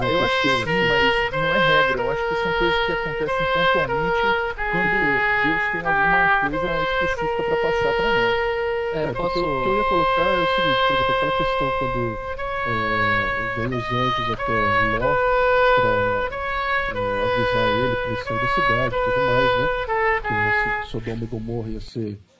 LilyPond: \new Staff \with { instrumentName = "oboe" } { \time 4/4 \tempo 4 = 92 c''4 ais'4 c''4 ais'4~ | ais'4 c''4 ais'4 gis'4~ | gis'4 g'4 c''4 ais'4~ | ais'2 c''2~ |
c''2. cis''4~ | cis''4 dis''4 cis''4 b'4~ | b'4 cis''4 b'2 | cis''4 b'4. a'8 gis'4 | }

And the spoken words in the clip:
Ah, eu acho que sim, assim. mas não é regra. Eu acho que são coisas que acontecem pontualmente quando porque... Deus tem alguma coisa específica para passar para nós. É, é posso... o que eu ia colocar é o seguinte, por exemplo, aquela questão quando é, vem os anjos até Ló para avisar ele para ele sair da cidade e tudo mais, né? que né, Sodoma e Gomorra ia ser